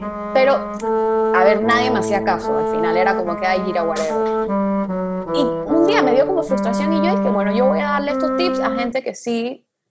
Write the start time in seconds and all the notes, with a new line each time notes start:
0.00 G#3
0.80 A3
1.61 A2
2.41 A3
3.25 G#3
4.07 A3
4.47 G3
4.87 F#3
5.25 E3
5.65 D3
6.48 G3
8.06 C4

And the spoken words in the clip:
Pero a ver, nadie me hacía caso. Al final era como que, ay, gira, whatever. Y un día me dio como frustración y yo dije, bueno, yo voy a darle estos tips a gente que sí